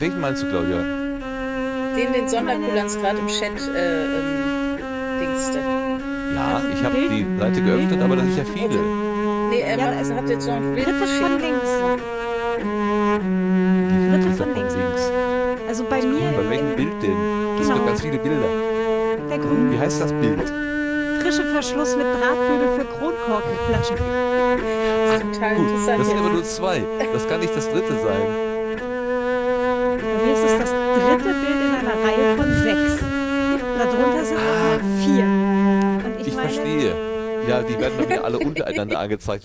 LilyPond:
\new Staff \with { instrumentName = "cello" } { \time 4/4 \tempo 4 = 50 cis'4 c'4 gis4 cis'4 | c'4 cis'4 fis4 gis4 | cis4 cis'8 b8 ais8 gis8 fis4 | b4 a4 gis4 a4 |
d4 d'4 b4 ais4 | b8 a8 gis4 a2 | b4 a8 b8 cis'8 a8 d'8 cis'8 | b8 a8 g4 a2 | }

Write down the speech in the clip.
welchen meinst du, Claudia? Den, den Sonderkulanz gerade im Chat äh, ähm, dingste. Ja, Also ich habe Bild- die Seite geöffnet, aber da sind ja viele. Nee, er Ja, macht, hat jetzt noch ein Bild dritte geschickt. von links. Die Dritte von links. links. Also bei mir Bei im, welchem im, Bild denn? Das sind Genau. doch ganz viele Bilder. der grüne. Wie heißt das Bild? Frische Verschluss mit Drahtbügel für Kronkorkenflaschen. ist total Gut, interessant. das sind jetzt. aber nur zwei. Das kann nicht das dritte sein. Bei mir ist es das dritte Bild in einer Reihe von sechs. Darunter sind Ah. auch mal vier. Und ich, Ich meine, verstehe. Ja, die werden bei mir alle untereinander angezeigt,